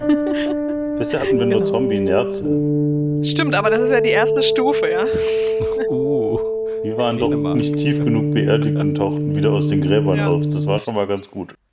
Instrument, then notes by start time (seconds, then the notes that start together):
tuba
0.00 D4
1.21 G3
2.40 D3
3.59 A3
7.20 D3